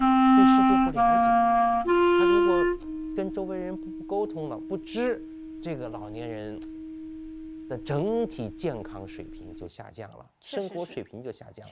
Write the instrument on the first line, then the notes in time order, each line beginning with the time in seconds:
clarinet
0.00 C4
0.95 A#3
1.85 F4
2.76 D#4